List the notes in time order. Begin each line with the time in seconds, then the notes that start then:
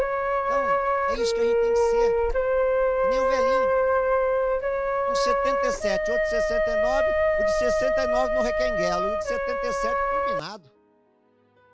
0.00 C#5
1.16 A#4
2.33 C5
4.60 C#5
5.80 D#5
9.25 C#5